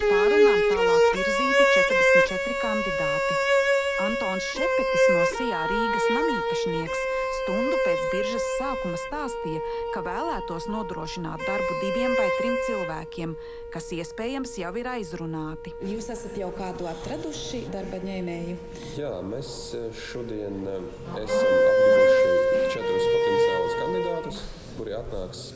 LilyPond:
\new Staff \with { instrumentName = "violin" } { \time 4/4 \tempo 4 = 79 gis'4 ais'8 cis''4 c''8 cis''4~ | cis''2 c''4 ais'4~ | ais'4 c''2. | ais'2. c''4~ |
c''4 ais'2.~ | ais'1~ | ais'1 | c''2 ais'2 | }